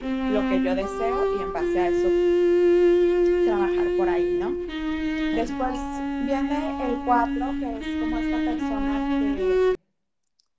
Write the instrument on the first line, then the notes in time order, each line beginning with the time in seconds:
viola
0.01 C4
0.80 G4
1.58 F4
4.68 D#4
5.47 C#4
7.80 D#4
8.59 C#4
9.37 F#4